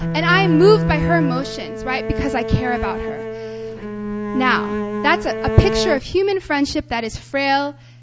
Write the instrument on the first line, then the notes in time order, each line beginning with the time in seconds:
cello
0.00 E3
1.41 A3
3.81 G#3
5.25 A3